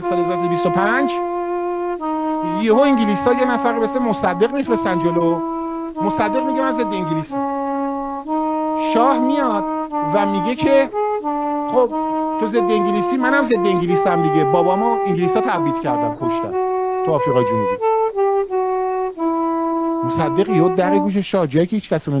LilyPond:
\new Staff \with { instrumentName = "saxophone" } { \time 4/4 \tempo 4 = 91 f'2. dis'4 | cis'2. e'4~ | e'4 dis'2 cis'4~ | cis'8 dis'2~ dis'8 d'4 |
dis'8 gis'8 d'4 dis'4 f'4 | dis'8 f'8 g'2 fis'8 e'8 | d'8 e'8 fis'4 b'4 a'8 g'8 | fis'4 e'2 fis'8 d'8 | }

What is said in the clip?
سال 1925 یهو انگلیس ها یه نفر مثل مصدق میفرستن جلو. مصدق میگه من ضد انگلیسم شاه میاد و میگه که خب تو ضد انگلیسی منم ضد انگلیسم دیگه. بابامو انگلیس ها تبعید کردن کشتن تو آفریقای جنوبی. مصدق یهو در گوش شاه جایی که هیچ کس اونو